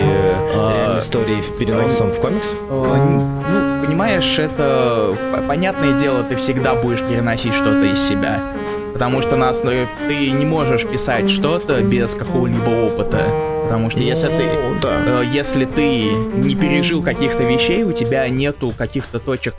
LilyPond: \new Staff \with { instrumentName = "double bass" } { \time 4/4 \tempo 4 = 105 dis2 gis4 ais4 | gis4 cis4 cis'4 c'4 | ais4 c'4 cis'4 c'8 ais8 | c'4 cis'2 gis4 |
ais4 dis'8 d'8 c'8 ais8 gis8 g8 | gis8 g8 gis8 f8 ais4 dis4~ | dis4 dis'4 d'4 c'8 ais8 | a8 g8 f4 ais2 | }